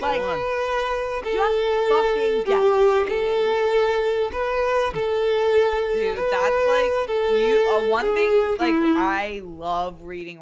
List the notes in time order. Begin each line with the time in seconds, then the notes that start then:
0.00 B4
1.24 A4
2.45 G4
3.08 A4
4.32 B4
4.93 A4
6.16 B4
7.07 A4
8.00 G#4
8.59 E4